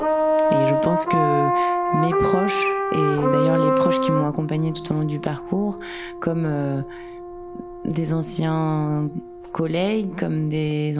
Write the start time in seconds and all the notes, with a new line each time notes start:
0.00 D#4
1.06 F4
2.11 G4
3.20 C4
4.26 F4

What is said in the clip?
Et je pense que mes proches, et d'ailleurs les proches qui m'ont accompagné tout au long du parcours, comme euh, des anciens collègues, comme des